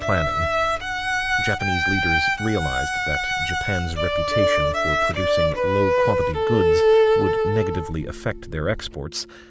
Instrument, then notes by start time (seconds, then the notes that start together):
violin
0.00 E5
0.80 F#5
1.59 G5
2.37 F#5
3.95 D5
4.73 E5
5.15 D5
5.55 B4
6.33 A4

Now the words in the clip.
planning. Japanese leaders realized that Japan's reputation for producing low quality goods would negatively affect their exports,